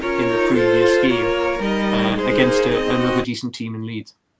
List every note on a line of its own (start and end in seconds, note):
0.00 0.29 C#4
0.00 1.59 F4
0.00 0.53 A#4
0.00 0.55 C#5
0.29 0.56 D#4
0.53 1.10 F4
0.53 1.07 A4
0.53 1.08 C5
1.07 1.59 A#3
1.07 2.14 A#4
1.07 1.61 C#5
1.59 2.13 G3
1.59 3.21 D#4
1.59 2.15 D#5
2.14 2.41 G#3
2.14 2.95 G#4
2.14 2.71 C5
2.42 2.69 A#3
2.71 3.24 C4
2.71 3.24 D#5
2.97 3.24 F#4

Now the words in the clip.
in the previous game uh, against a, another decent team in Leeds.